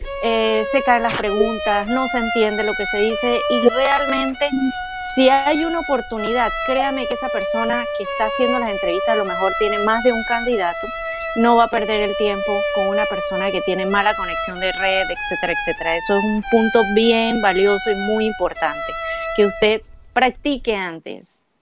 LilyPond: \new Staff \with { instrumentName = "violin" } { \time 4/4 \tempo 4 = 97 cis''2 dis''4 f''4 | fis''4 d''4 e''4 fis''4~ | fis''2 e''4 d''4~ | d''4 cis''4 d''4 e''4 |
fis''4 e''2 d''4~ | d''2~ d''8 e''4 fis''8~ | fis''8 gis''4 a''4 g''4 fis''8~ | fis''2 e''2 | }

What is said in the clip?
eh, se caen las preguntas, no se entiende lo que se dice y realmente si hay una oportunidad, créame que esa persona que está haciendo las entrevistas a lo mejor tiene más de un candidato, no va a perder el tiempo con una persona que tiene mala conexión de red, etcétera, etcétera. Eso es un punto bien valioso y muy importante, que usted practique antes